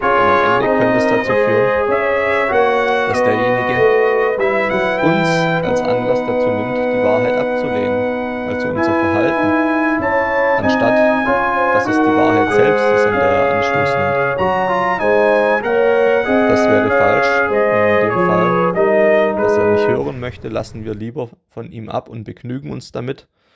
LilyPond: <<
  \new Staff \with { instrumentName = "trumpet" } { \time 4/4 \tempo 4 = 96 cis''4 dis''2 e''4 | fis''4 dis''2 e''8 fis''8 | g''4 fis''2.~ | fis''2 gis''2 |
a''4 gis''2 fis''4~ | fis''4 f''2 ais''4 | gis''4 fis''2 f''4 | dis''4 cis''4 dis''4 b'4 | }
  \new Staff \with { instrumentName = "horn" } { \time 4/4 gis'4. ais'8 c''4 cis''4~ | cis''4 b'2.~ | b'1~ | b'1 |
cis''4 dis''4 cis''8 c''8 ais'4 | c''4 cis''2. | c''4 cis''4 dis''4 cis''4 | c''4 cis''8 b'8 ais'4 gis'4 | }
  \new Staff \with { instrumentName = "trombone" } { \time 4/4 f'4 dis'4 gis'2 | fis'2. e'4~ | e'4 dis'2.~ | dis'2 e'2~ |
e'4 dis'4 f'4 fis'4 | gis'2. fis'8 f'8 | dis'4 ais'4 gis'2~ | gis'2 dis'2 | }
  \new Staff \with { instrumentName = "tuba" } { \time 4/4 cis'4 c'4 gis4 cis'4 | ais4 b4 a4 g8 fis8 | e4 b2.~ | b2 e'4 dis'4 |
cis'4 c'4 cis'4 dis'4 | gis4 cis'4 cis4 fis4 | gis4 ais4 c'4 cis'4 | gis4 f4 g4 gis4 | }
>>